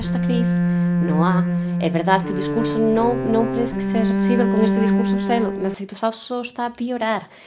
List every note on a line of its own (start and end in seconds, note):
0.02 2.22 F3
2.22 2.96 D3
2.98 3.71 C3
3.71 5.74 G3